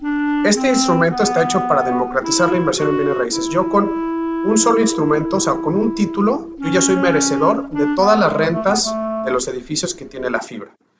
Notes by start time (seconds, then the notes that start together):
0.00 D4
0.52 C4
1.08 B3
2.21 E4
2.74 F#4
3.28 E4
6.58 C#4
7.72 D4
7.97 B3
8.22 G#3
8.51 A3
8.66 B3
8.82 A3